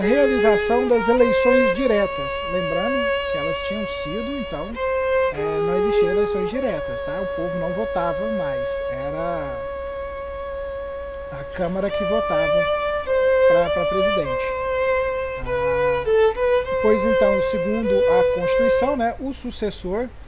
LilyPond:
\new Staff \with { instrumentName = "violin" } { \time 4/4 \tempo 4 = 101 gis'4. ais'8 c''4 cis''4~ | cis''1 | c''4 gis'2 cis''4~ | cis''1~ |
cis''1 | d''2 c''4 d''4 | c''2 b'4 a'8 b'8 | c''2 b'4 c''4 | }